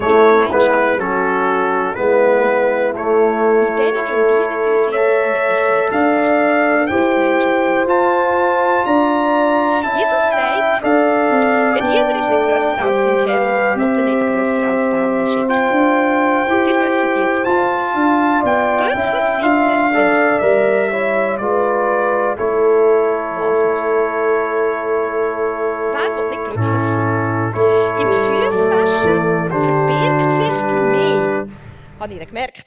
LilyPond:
<<
  \new Staff \with { instrumentName = "trumpet" } { \time 4/4 \tempo 4 = 61 cis''8 b'8 a'4 b'4 cis''4~ | cis''4 e''4 f''4 g''4 | a''4 ais''4 a''8 g''8 f''4 | g''4. f''8 e''4.~ e''16 g''16~ |
g''4.~ g''16 a''4 g''4 f''16~ | f''8. e''4 d''4 cis''4~ cis''16~ | cis''2. a'4 | cis''4 d''4 c''4 b'4 | }
  \new Staff \with { instrumentName = "horn" } { \time 4/4 e'4 fis'4 e'2 | a'4 cis''4 d''4 c''4~ | c''4 d''4 e''4 d''4~ | d''4 c''8 b'8 c''2~ |
c''2~ c''16 f''8 d''8 e''8.~ | e''16 d''4 cis''8 b'4 a'4~ a'16~ | a'2. e'4 | a'2 g'8 fis'8 g'4 | }
  \new Staff \with { instrumentName = "trombone" } { \time 4/4 a8 b8 cis'4 b4 a4 | e'4 a'2 g'4 | f'2 e'4 a'4 | d'4 g'2~ g'8. f'16~ |
f'8. g'4 f'4. e'8 f'16~ | f'16 a'8 ais'8 e'8 f'4 e'4~ e'16~ | e'2. cis'4 | e'4 a4 d'2 | }
  \new Staff \with { instrumentName = "tuba" } { \time 4/4 a8 gis8 fis4 gis4 a4~ | a2 d'4 e'4 | f'4 d'4 cis'4 d'8 c'8 | b8 a8 g4 c'2 |
d'8. e'4 f'8 d'8 b8 cis'8 d'16~ | d'8. g4 gis4 a4~ a16~ | a2. a,4 | a8 g8 fis8 e8 d4 g4 | }
>>